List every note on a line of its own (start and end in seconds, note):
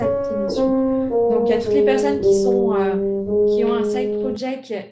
0.00 0.53 C#4
0.56 1.10 C4
1.10 1.64 A#3
1.64 2.19 G#3
2.21 3.26 G3
3.26 4.35 G#3